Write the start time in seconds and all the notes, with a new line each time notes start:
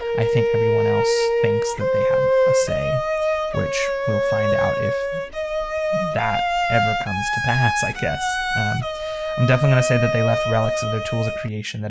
0.00 A#4
1.79 C5
2.67 D#5
3.53 C#5
5.33 D#5
6.18 F5
7.05 G#5
7.95 F#5
8.82 D#5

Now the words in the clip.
I think everyone else thinks that they have a say, which we'll find out if that ever comes to pass, I guess. Um, I'm definitely going to say that they left relics of their tools of creation that